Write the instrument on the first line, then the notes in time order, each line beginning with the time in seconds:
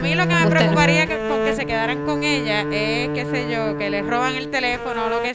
cello
0.00 E3
1.07 A3
1.57 D3
4.76 A#3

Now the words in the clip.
mí lo que me Usted no. preocuparía que- con que se quedaran con ella es, qué sé yo, que les roban el teléfono o lo que